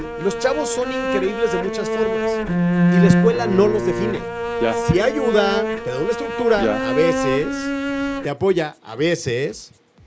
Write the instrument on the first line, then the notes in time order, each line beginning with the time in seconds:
cello
0.00 A#3
0.83 C4
1.23 A#3
1.64 A3
2.48 F3
3.33 A#2
4.16 A#3
4.95 A3
5.78 A#3
6.60 C4
7.41 C#4